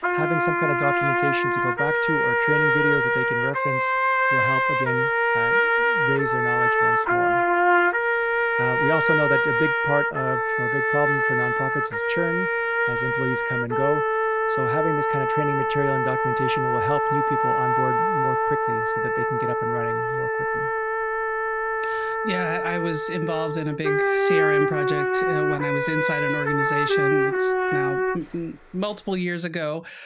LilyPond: \new Staff \with { instrumentName = "trumpet" } { \time 4/4 \tempo 4 = 68 f'2 ais'2 | c''4. ais'4. a'4 | f'4 ais'2~ ais'8 a'8~ | a'4. ais'2 a'8~ |
a'1~ | a'1~ | a'2. g'4 | fis'4 b'4 a'8 g'8 fis'4 | }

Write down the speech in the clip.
having some kind of documentation to go back to or training videos that they can reference will help again uh, raise their knowledge once more. Uh, we also know that a big part of or a big problem for nonprofits is churn as employees come and go. So having this kind of training material and documentation will help new people on board more quickly so that they can get up and running more quickly. Yeah, I was involved in a big CRM project uh, when I was inside an organization. It's now m- multiple years ago,